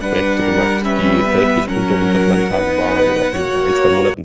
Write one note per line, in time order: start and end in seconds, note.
0.00 1.67 G3
0.00 0.82 D4
0.00 0.40 B4
0.00 0.83 F#5
0.40 0.81 A#4
0.82 1.24 C#4
0.82 1.67 B4
0.82 1.67 E5
1.25 1.66 B3
1.66 2.51 F#3
1.66 2.49 C#4
1.66 2.49 A#4
1.66 4.14 F#5
2.49 3.34 B3
2.49 3.33 D#4
2.49 3.32 B4
3.32 4.14 A#3
3.32 4.14 F#4
3.32 4.14 C#5